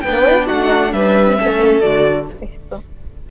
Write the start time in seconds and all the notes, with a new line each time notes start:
0.00 B3 D4 B4 G5
0.46 A3 F#4 F#5
0.92 G3 B4 E5
1.36 A3 C#4 A4
1.80 D3 F#4 D5